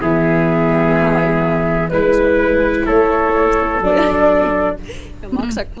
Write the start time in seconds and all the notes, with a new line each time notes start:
0.00 E3 B3 G#4 E5
1.89 G#3 E4 B4
2.86 A3 A4 C#5
3.80 F#3 D4 D5